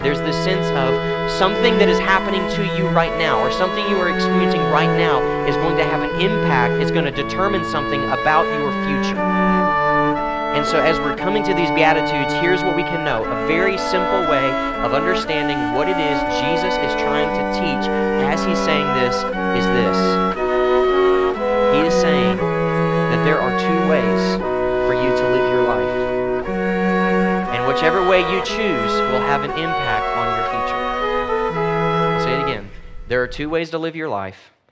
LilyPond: <<
  \new Staff \with { instrumentName = "oboe" } { \time 4/4 \tempo 4 = 59 b'2. cis''4~ | cis''4 b'2 cis''4~ | cis''4 d''4 e''4 fis''4~ | fis''4 e''2 fis''4~ |
fis''2 e''4 fis''8 e''8 | dis''4 e''8 dis''8 cis''2 | b'2 cis''4 dis''4 | e''4 fis''8 e''8 dis''4 e''4 | }
  \new Staff \with { instrumentName = "viola" } { \time 4/4 gis'4. a'8 b'2 | a'2 gis'4 a'4~ | a'1~ | a'1 |
b'4. ais'8 b'4 ais'4 | fis'4 b'2 ais'4 | fis'2 ais'4 b'4~ | b'4 cis''4. b'4. | }
  \new Staff \with { instrumentName = "trombone" } { \time 4/4 e'1 | fis'2 e'2~ | e'4 d'4. cis'8 d'4~ | d'4 cis'8 d'8 e'8 cis'8 d'4~ |
d'2 cis'8 b8 cis'4 | dis'8 cis'8 b4 gis'4 fis'8 e'8 | dis'2 fis'2 | gis'4 fis'4. gis'16 a'16 gis'4 | }
  \new Staff \with { instrumentName = "cello" } { \time 4/4 e4. fis8 gis8 e8 a8 gis8 | fis8 e8 d4 e4 a,4 | a8 g8 fis8 d8 a4 d4~ | d4 a8 b8 cis'8 a8 d'8 cis'8 |
b8 a8 g2 fis4 | b8 ais8 gis8 fis8 e4 fis4 | b,2 fis4 b8 ais8 | gis4 ais4 b4 e4 | }
>>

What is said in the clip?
There's this sense of something that is happening to you right now, or something you are experiencing right now, is going to have an impact. It's going to determine something about your future. And so, as we're coming to these Beatitudes, here's what we can know a very simple way of understanding what it is Jesus is trying to teach as he's saying this is this. He is saying that there are two ways for you to live your life. And whichever way you choose will have an impact on your future. I'll say it again. There are two ways to live your life,